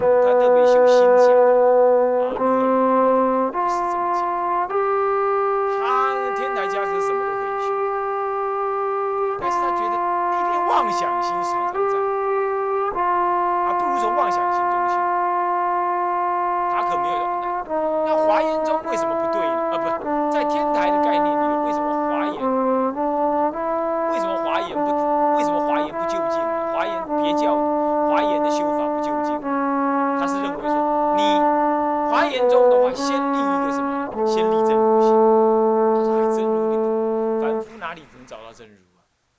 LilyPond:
\new Staff \with { instrumentName = "trombone" } { \time 4/4 \tempo 4 = 51 b2 c'4 f'4 | g'1 | f'2 g'4 f'4~ | f'2. dis'4 |
e'4 d'2 c'8 d'8 | e'4 d'4 e'4 d'4~ | d'4 cis'4 d'4. b8 | cis'4 a2. | }